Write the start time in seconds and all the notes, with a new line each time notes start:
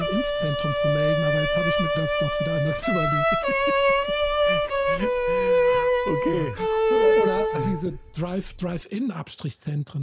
0.00 D5
2.82 E5
3.43 C#5
4.04 D5
4.69 C#5
4.99 B4
6.55 A4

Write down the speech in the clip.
im Impfzentrum zu melden, aber jetzt habe ich mir das doch wieder anders überlegt. Okay. Oder diese Drive- Drive-In-Abstrichzentren,